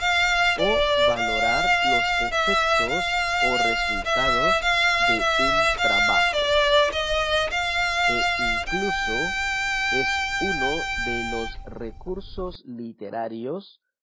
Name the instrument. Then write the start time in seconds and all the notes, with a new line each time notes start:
violin
0.00 F5
0.58 D5
1.16 F5
2.31 E5
2.88 F5
4.04 E5
4.61 F5
5.18 E5
5.77 F5
6.33 D5
6.92 D#5
7.50 F5
8.66 G5